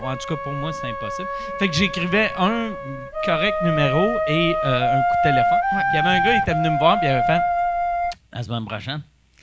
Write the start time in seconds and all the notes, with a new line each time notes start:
0.00 C#5
3.12 D#5
4.79 F5
5.61 G5
6.47 F5